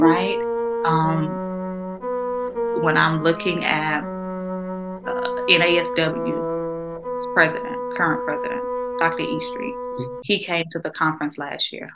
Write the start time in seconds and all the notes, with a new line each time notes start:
0.00 A#3
1.01 F#3
2.00 B3
2.54 A#3
3.00 G#3
4.00 F#3
5.02 B3
5.99 E3
7.01 B3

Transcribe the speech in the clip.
right? Um, when I'm looking at uh, NASW president, current president, Dr. E Street. Mm-hmm. He came to the conference last year.